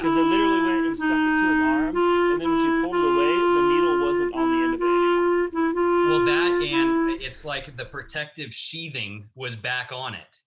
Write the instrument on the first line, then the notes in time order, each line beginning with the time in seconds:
clarinet
0.00 E4
0.97 D#4
1.91 F4
2.40 E4
2.89 F4
4.32 E4
4.77 F4
5.52 E4
5.73 F4
6.68 E4